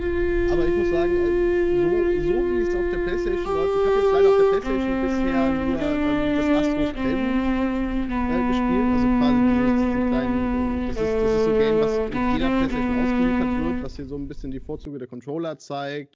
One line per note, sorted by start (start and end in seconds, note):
0.00 3.45 F4
3.45 4.60 G4
4.63 5.78 C4
5.78 6.94 D4
6.94 8.08 C4
8.08 10.96 B3
10.96 12.11 A3
12.13 12.40 B3
12.40 12.69 C4
12.70 13.85 B3